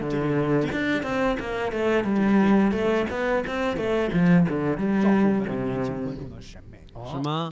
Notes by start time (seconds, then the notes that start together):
0.00 D3
0.72 D4
1.03 C4
1.39 A#3
1.71 A3
2.04 G3
2.71 A3
3.09 B3
3.46 C4
3.77 A3
4.12 F3
4.48 D3
4.77 G3
5.47 C3